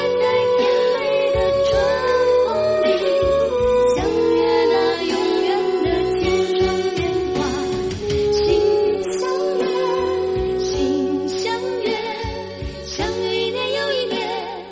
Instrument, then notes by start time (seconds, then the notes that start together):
horn
0.00 B4
1.00 C#5
2.01 B4
2.50 D#5
3.00 C#5
3.49 B4
4.02 A#4
4.98 F#4
7.99 G#4
9.00 F#4